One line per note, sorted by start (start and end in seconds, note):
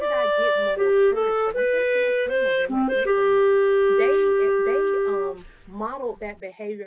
0.00 0.77 D5
0.77 1.13 G4
1.13 1.52 A4
1.53 2.28 B4
2.28 2.67 C5
2.69 2.88 C4
2.88 3.05 C5
3.05 5.36 G4